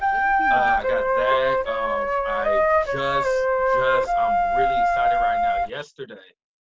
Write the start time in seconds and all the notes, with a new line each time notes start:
0.00 G5
0.82 C5
1.64 C#5
2.43 D#5
2.86 C#5
3.24 C5
4.05 F5